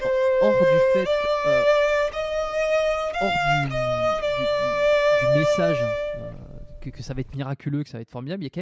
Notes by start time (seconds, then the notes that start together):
0.00 C5
1.05 D5
2.12 D#5
3.13 F5
3.70 D#5
4.21 D5